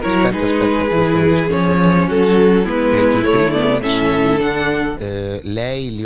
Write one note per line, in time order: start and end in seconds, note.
0.00 0.33 F#3
0.00 0.29 E4
0.00 0.29 A#4
0.00 0.32 C#5
0.29 0.91 G#3
0.29 0.88 D#4
0.29 2.07 G#4
0.29 1.49 B4
0.91 1.49 E3
0.91 1.49 E4
1.49 2.08 F3
1.49 2.65 C#4
1.49 2.09 C#5
2.07 2.67 F#3
2.07 2.63 F#4
2.07 2.67 A4
2.63 3.25 G#3
2.63 3.22 B3
2.63 3.80 E4
2.63 3.24 B4
3.22 3.51 A3
3.22 3.81 A3
3.22 3.51 C#5
3.51 3.81 B3
3.51 3.80 D5
3.81 4.38 A2
3.81 4.39 C#4
3.81 4.97 A4
3.81 4.40 E5
4.38 4.97 D3
4.38 4.97 D4
4.38 4.99 F#5